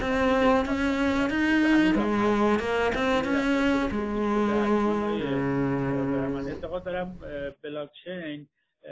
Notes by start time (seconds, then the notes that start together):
0.00 C4
0.65 C#4
1.30 D#4
1.94 G#3
2.59 A#3
2.94 C4
3.24 C#4
3.90 G#3
5.19 C#3